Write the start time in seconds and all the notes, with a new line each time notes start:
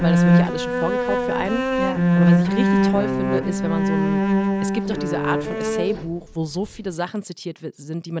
0.00 F3
0.46 B3
1.45 C4
1.95 F3
2.47 G3
2.94 C3
3.42 G3
4.95 D3
5.44 A3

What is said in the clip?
weil das wird ja alles schon vorgekaut für einen. Ja. Aber was ich richtig toll finde, ist, wenn man so ein, es gibt doch diese Art von Essaybuch, wo so viele Sachen zitiert sind, die man